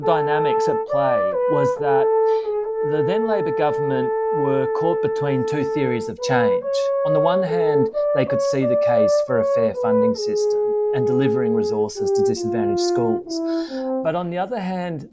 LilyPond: \new Staff \with { instrumentName = "horn" } { \time 4/4 \tempo 4 = 136 a'2 d''4 b'4 | a'4. gis'8 a'2~ | a'1~ | a'2 b'4 cis''4~ |
cis''4 a'4 d''8. cis''8. d''8~ | d''4 cis''4 b'4 gis'4~ | gis'2. g'4 | f'2 e'4 c'4 | }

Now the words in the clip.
dynamics at play was that the then Labor government were caught between two theories of change. On the one hand, they could see the case for a fair funding system and delivering resources to disadvantaged schools. But on the other hand,